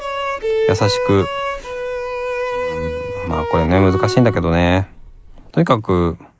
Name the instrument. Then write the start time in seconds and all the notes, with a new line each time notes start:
violin
0.00 C#5
0.41 A4
0.77 B4
1.19 C#5
1.63 B4
3.29 A#4
3.70 F#4